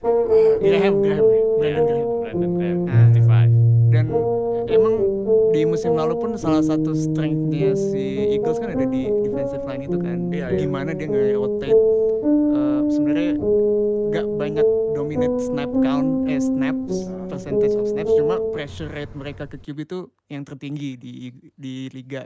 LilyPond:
\new Staff \with { instrumentName = "tuba" } { \time 4/4 \tempo 4 = 103 ais8 a8 g4 a4 ais4 | f4 ais,2 ais4 | a8 g8 a4 ais4 dis4~ | dis4 g4 gis8 ais8 c'8 gis8 |
cis'4 f4 fis4 gis4 | a4 d'2 gis4~ | gis4 a4 b4 c'4~ | c'4 fis4 gis4 a4 | }